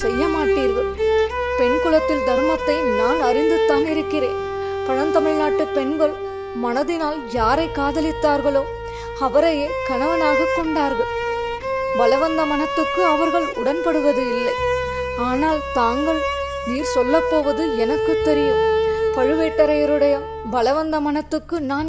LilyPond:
\new Staff \with { instrumentName = "violin" } { \time 4/4 \tempo 4 = 93 g'4. a'8 b'4 c''4 | b'4 a'4 g'2~ | g'2. ais'4~ | ais'2. c''4~ |
c''8 ais'4. c''4 cis''4~ | cis''4 b'2. | cis''2 b'4 a'4~ | a'1 | }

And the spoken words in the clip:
செய்ய மாட்டீர்கள். பெண் குலத்தில் தர்மத்தை நான் அறிந்துத்தான் இருக்கிறேன். பழந்தமிழ்நாட்டு பெண்கள் மனதினால் யாரை காதலித்தார்களோ அவரையே கணவனாக கொண்டார்கள். பலவந்த மனத்துக்கு அவர்கள் உடன்படுவது இல்லை. ஆனால் தாங்கள் நீர் சொல்லப்போவது எனக்கு தெரியும். பழுவேட்டரையருடைய பலவந்த மனத்துக்கு நான்